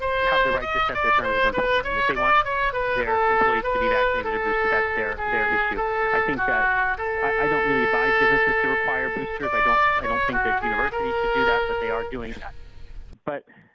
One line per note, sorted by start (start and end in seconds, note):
0.00 0.61 C5
0.61 0.91 D#5
0.94 1.22 D5
1.22 1.52 C5
1.52 1.83 B4
1.83 2.13 C#5
2.15 2.44 D5
2.44 2.73 C#5
2.73 3.03 B4
3.06 3.63 A4
3.63 4.24 B4
4.24 5.15 A4
5.17 5.76 G#4
5.76 6.36 A4
6.36 6.97 F#4
6.97 9.40 A4
9.42 10.02 D5
10.02 10.31 C#5
10.31 10.61 F#4
10.61 10.91 G#4
10.91 12.12 A#4